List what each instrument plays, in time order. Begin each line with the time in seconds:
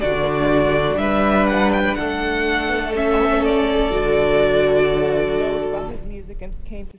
0.00 cello D3, viola D4, violin F#4 D5
0.97 cello G3, violin B4 E5
1.46 violin F#5
1.72 violin G5
1.94 cello A3, violin A4 F#5
2.94 viola C#4, violin E5
3.44 violin D5
3.91 cello D3, viola F#4